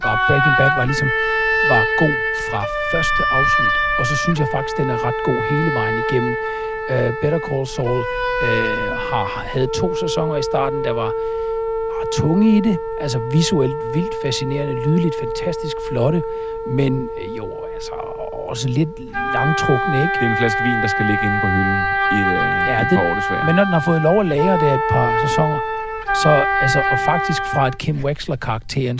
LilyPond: \new Staff \with { instrumentName = "oboe" } { \time 4/4 \tempo 4 = 69 fis'4 a'2 d''4~ | d''4 a'2.~ | a'4 b'2 a'4~ | a'1~ |
a'1~ | a'2 g'2~ | g'1 | a'2 g'2 | }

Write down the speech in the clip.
var. Breaking Bad var ligesom var god fra første afsnit, og så synes jeg faktisk, den er ret god hele vejen igennem. Uh, Better Call Saul uh, har, havde to sæsoner i starten, der var, var tunge i det. Altså visuelt vildt fascinerende, lydligt fantastisk flotte, men øh, jo, altså også lidt langtrukne, ikke? Det er en flaske vin, der skal ligge inde på hylden i et, ja, Ja, et det- par år desværre. Men når den har fået lov at lære det et par sæsoner, så altså, og faktisk fra at Kim Wexler-karakteren,